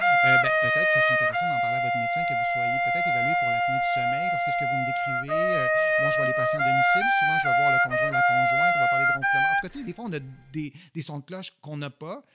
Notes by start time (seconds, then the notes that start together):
0.00 F5
0.44 D#5
1.32 F5
5.28 D#5
6.58 F5
7.01 G5
7.44 F5
7.90 D#5
8.12 F5
9.21 G5